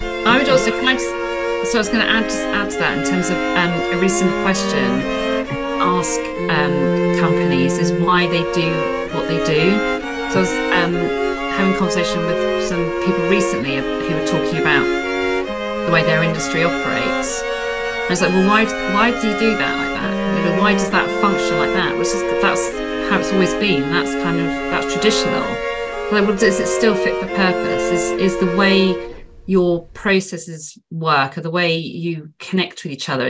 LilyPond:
<<
  \new Staff \with { instrumentName = "violin" } { \time 4/4 \tempo 4 = 66 f''4 cis''4 dis''4 f''4~ | f''4 dis''4 cis''8 c''4.~ | c''4 cis''4 dis''8 f''8 fis''4 | f''4 dis''4 cis''4 dis''4 |
f''4 dis''4 f''4 fis''4 | gis''8 fis''8 f''4 dis''4 f''4 | cis''4 dis''4 f''2~ | f''4 dis''4 f''4 cis''4 | }
  \new Staff \with { instrumentName = "violin" } { \time 4/4 c''4 ais'4 gis'2 | cis''4. c''8 ais'4 a'4~ | a'4 ais'4 gis'4 ais'4 | gis'8 cis''8 c''4 ais'4 gis'4~ |
gis'8 ais'8 c''4 cis''2 | dis''4. cis''4. c''4 | ais'4 gis'2 cis''4~ | cis''4 c''8 ais'8 c''4 ais'4 | }
  \new Staff \with { instrumentName = "viola" } { \time 4/4 f'2 dis'4 cis'8 dis'8 | f'4 ais8 c'8 cis'8 dis'8 f'4~ | f'2 dis'4 cis'8 dis'8 | f'16 fis'16 gis'4 fis'8 f'4 dis'4 |
f'8 fis'8 gis'2 ais'4 | gis'2 ais'4 f'4~ | f'4 dis'4 cis'4 gis'4 | ais'8 gis'8 fis'4 f'2 | }
  \new Staff \with { instrumentName = "cello" } { \time 4/4 a4 ais4 c'4 cis'8 c'8 | ais8 gis8 g8 a8 ais4 f4~ | f4 ais8 c'8 cis'8 c'8 ais8 c'8 | cis'4 gis4 ais4 c'4 |
cis'4 gis4 cis'8 c'8 ais4 | c'4 cis'4 g4 a4 | ais4 c'4 cis'4. c'8 | ais2 a4 ais4 | }
>>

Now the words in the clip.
I would also can i just so i was going to add just add to that in terms of um, a really simple question ask um, companies is why they do what they do so I was um, having conversation with some people recently who were talking about the way their industry operates. And I was like, well, why why do you do that like that? You know, why does that function like that? Well, just that's how it's always been. That's kind of that's traditional. Like, well, is it still fit for purpose? Is is the way your processes work or the way you connect with each other?